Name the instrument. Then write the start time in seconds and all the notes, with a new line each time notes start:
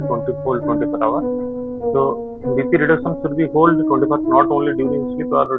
tuba
0.00 C#4
0.61 D4
1.20 B3
1.80 A#3
2.43 B3
3.02 C#4
3.63 D#4
4.23 E4
4.83 B3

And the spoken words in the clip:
24 24 hours so BP reduction should be whole 24 not only during sleep or